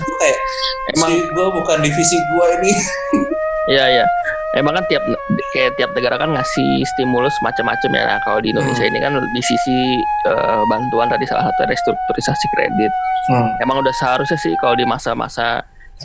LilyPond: \new Staff \with { instrumentName = "flute" } { \time 4/4 \tempo 4 = 128 c''2 dis''2 | f''2 cis''4 dis''4 | f''4 dis''2 cis''4~ | cis''4 dis''4 f''8 fis''8 gis''4 |
g''2 gis''2 | f''8 fis''8 gis''4 ais''4 gis''4 | fis''4 f''8 fis''8 gis''4 fis''4~ | fis''4 ais''4 gis''4 g''4 | }